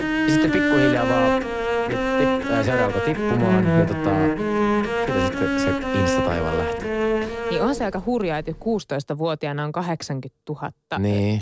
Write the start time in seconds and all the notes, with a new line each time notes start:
0.00 D#4
0.48 D4
0.96 C4
1.41 A#3
1.92 C4
2.42 C#4
2.67 B3
2.90 A#3
3.16 G#3
3.40 F#3
3.63 E3
3.88 D#3
4.37 G#3
4.84 A#3
5.07 C4
5.33 C#4
5.81 C4
6.33 A#3
6.82 A3
7.27 A#3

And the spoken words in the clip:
Ja sitten pikkuhiljaa vaan niitä tip- seura alkoi tippumaan ja tota, siitä sitten se Insta-taival lähti. Niin on se aika hurjaa, että 16-vuotiaana on 80 000 niin.